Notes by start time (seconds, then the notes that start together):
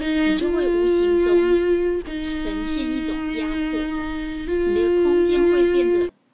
0.00 D#4
0.39 F4
2.06 D#4
4.47 F4